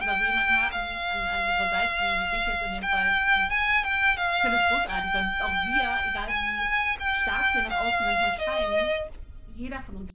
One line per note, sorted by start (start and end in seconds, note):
0.00 0.70 G5
0.71 2.80 F5
2.82 3.49 G5
3.49 3.84 G#5
3.84 4.16 G5
4.16 4.86 F5
4.89 6.27 G5
6.27 6.97 G#5
6.99 7.69 G5
7.69 8.38 F5
8.38 9.08 D#5